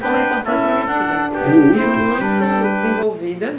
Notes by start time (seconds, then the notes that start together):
0.00 B3 D4 B4 G5
0.44 C#4 E4 A4 E5
0.86 D4 F#5
1.32 B3 G4 G5
1.72 C4 E4 C5
2.18 G3 D4 B4
2.41 A4
2.63 B4